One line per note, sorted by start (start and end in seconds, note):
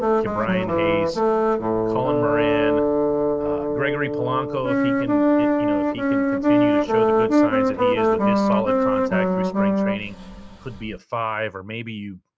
0.00 0.22 A3
0.24 0.46 G#3
0.46 0.66 F#3
0.66 1.11 E3
1.15 1.58 A3
1.58 2.02 A2
2.02 4.60 D3
4.63 5.06 C#4
5.06 5.95 D4
5.95 6.40 C#4
6.41 6.86 D4
6.86 7.28 A3
7.28 7.49 D4
7.49 7.72 C4
7.77 7.95 B3
7.95 8.17 A3
8.18 8.63 G3
8.65 9.10 C4
9.10 9.53 F#3
9.53 9.97 G3